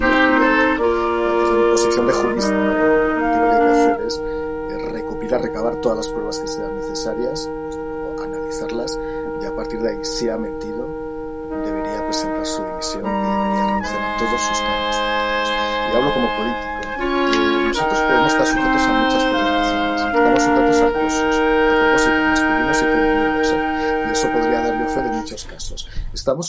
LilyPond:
<<
  \new Staff \with { instrumentName = "flute" } { \time 4/4 \tempo 4 = 76 c''4 d''2 dis''4 | f''4 g''2.~ | g''1~ | g''1~ |
g''8 ais''4 gis''2~ gis''8~ | gis''2~ gis''8 g''4.~ | g''8 f''2 g''4.~ | g''1 | }
  \new Staff \with { instrumentName = "oboe" } { \time 4/4 g'8 a'8 ais'2.~ | ais'1~ | ais'1~ | ais'1~ |
ais'4. c''2~ c''8~ | c''4. cis''4 ais'4 c''8~ | c''4. ais'2~ ais'8~ | ais'1 | }
  \new Staff \with { instrumentName = "clarinet" } { \time 4/4 dis'4 f'2 dis'4~ | dis'8 d'8 dis'2.~ | dis'1~ | dis'1~ |
dis'1~ | dis'4. f'4 dis'4.~ | dis'4. d'4 dis'4.~ | dis'1 | }
  \new Staff \with { instrumentName = "bassoon" } { \time 4/4 c'4 ais4. gis8 g8 dis8 | ais4 dis2.~ | dis1~ | dis2~ dis8 dis'4.~ |
dis'8 g4 gis2~ gis8~ | gis4. cis'4 dis'4 c'8~ | c'8 gis4 ais4 dis4.~ | dis1 | }
>>